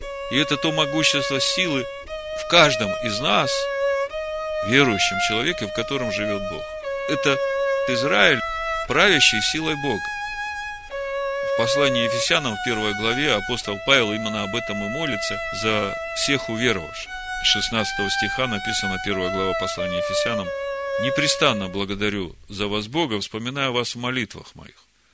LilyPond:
\new Staff \with { instrumentName = "violin" } { \time 4/4 \tempo 4 = 88 cis''2. dis''4~ | dis''4 cis''4 dis''4 f''4 | dis''2 cis''2 | e''4 fis''4 gis''2 |
cis''2 fis''2 | e''1~ | e''4 fis''4 g''4 fis''4 | e''4 d''4 cis''2 | }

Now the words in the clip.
И это то могущество силы в каждом из нас, верующем человеке, в котором живет Бог. Это Израиль, правящий силой Бога. В послании Ефесянам в первой главе апостол Павел именно об этом и молится за всех уверовавших. 16 стиха написано, первая глава послания Ефесянам, «Непрестанно благодарю за вас Бога, вспоминая вас в молитвах моих,